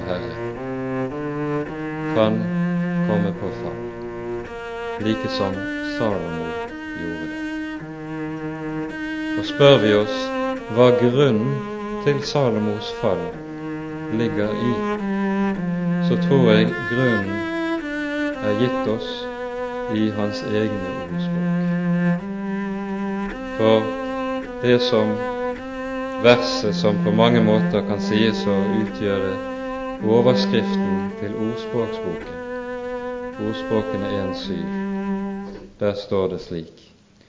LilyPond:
\new Staff \with { instrumentName = "cello" } { \time 4/4 \tempo 4 = 54 ais,8 c8 d8 dis8 f4 ais,4 | ais8 c'8 d'8 ais8 dis'4 dis4 | dis'8 d'8 c'8 ais8 gis4 ais4 | dis4 gis8 g8 f4 f'8 e'8 |
d'8 c'8 b4 c'4 f4 | g4 c'4 b4 c'4 | f4 g4 c'4 g4 | a4 b4 c'4 g4 | }